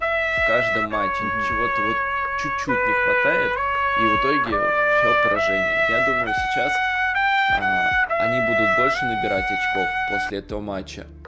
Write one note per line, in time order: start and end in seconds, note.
0.00 0.90 E5
0.90 2.67 C#5
2.67 3.56 B4
3.56 4.45 C#5
4.51 5.35 D5
5.35 6.24 E5
6.26 7.14 F#5
7.14 7.59 G5
7.60 8.05 F#5
8.09 8.95 E5
8.95 10.29 F#5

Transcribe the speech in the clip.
в каждом матче. Mm-hmm. Чего-то вот чуть-чуть не хватает, и в итоге все поражение. Я думаю, сейчас а, они будут больше набирать очков после этого матча.